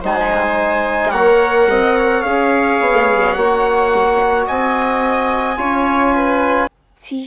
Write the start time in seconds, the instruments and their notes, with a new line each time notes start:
0.00 bassoon G#3, trombone D#4, viola C5, trumpet G#5
1.11 bassoon A#3, trombone A#4, viola C#5, trumpet F#5
1.69 bassoon C4, viola D#5
1.97 viola C#5
2.22 bassoon C#4, trombone G#4, trumpet F5
2.80 bassoon B3
3.32 bassoon A#3, trombone F#4, trumpet F#5
4.46 bassoon C4, viola D#5, trumpet G#5
5.57 bassoon C#4, trombone F4, viola C#5
6.14 viola B4